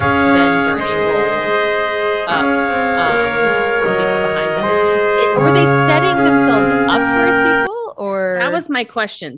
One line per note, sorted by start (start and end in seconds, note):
0.00 0.76 C#4
0.00 3.08 G#4
0.00 0.77 C#5
0.00 0.77 F5
0.76 2.30 G#3
0.76 2.29 C5
0.76 2.28 D#5
2.28 2.68 C#4
2.28 4.60 C#5
2.28 3.82 F5
2.68 3.06 C4
3.09 3.44 A#3
3.09 4.64 A#4
3.44 3.83 G#3
3.83 4.61 F#3
3.83 5.37 D#5
4.61 5.37 G#3
4.61 6.13 G#4
4.61 5.37 C5
5.37 6.14 C#3
5.37 6.14 C#5
5.37 6.94 F5
6.13 7.67 C#4
6.13 6.52 C#4
6.13 6.90 G#4
6.53 6.92 C4
6.90 7.67 A#3
6.90 7.67 A#4
6.90 7.67 G5